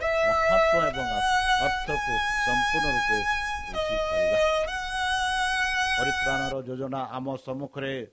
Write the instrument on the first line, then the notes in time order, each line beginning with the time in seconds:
violin
0.00 E5
0.93 F#5
1.87 G#5
3.73 D#5
4.67 F#5